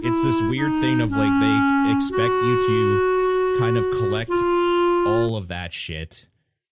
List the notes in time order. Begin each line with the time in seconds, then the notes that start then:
0.00 E4
0.54 D#4
1.08 C#4
2.09 F#4
4.27 F4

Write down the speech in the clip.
It's this weird thing of like they expect you to kind of collect all of that shit